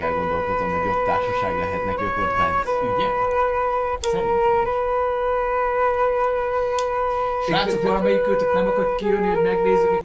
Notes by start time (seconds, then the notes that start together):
0.00 B4
1.97 C#5
2.65 B4
4.02 A#4
4.65 B4
7.65 A#4
8.00 B4
9.01 G#4
9.34 A#4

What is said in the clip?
elgondolkozom, hogy jobb társaság lehetnek ők ott bent. Ugye? Szerintem is. Srácok, valamelyik őtök nem akar kijönni, hogy megnézzük, hogy